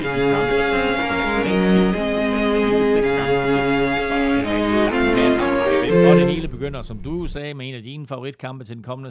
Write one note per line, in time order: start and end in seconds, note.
0.00 0.48 C#3
0.00 1.94 C#4
0.00 0.98 G#4
0.00 1.45 F5
0.50 0.71 C#4
0.71 0.95 C4
0.98 1.24 A#3
0.98 1.92 A#4
1.24 1.45 G#3
1.45 1.93 F#3
1.45 3.02 D#5
1.92 3.01 G#3
1.92 3.01 C4
1.92 4.65 G#4
3.01 3.97 C#3
3.01 4.44 C#4
3.01 4.44 F5
3.98 4.44 C#4
4.44 4.90 G#3
4.44 4.89 D#4
4.44 4.91 D#5
4.69 4.90 F#4
4.89 5.37 A3
4.89 5.37 C4
4.89 5.62 F4
4.89 5.14 F5
5.14 5.38 D#5
5.38 5.88 A#3
5.38 5.62 C#4
5.38 5.86 C#5
5.64 5.89 D#4
5.64 5.86 G4
5.86 6.36 F3
5.86 6.37 F4
5.86 6.33 A4
5.86 6.36 C5